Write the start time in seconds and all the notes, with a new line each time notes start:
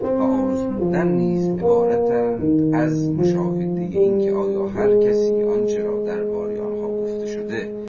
0.02 C4
0.80 F3
1.61 A#3
2.38 D#3
3.17 F3
3.93 G3
4.76 G#3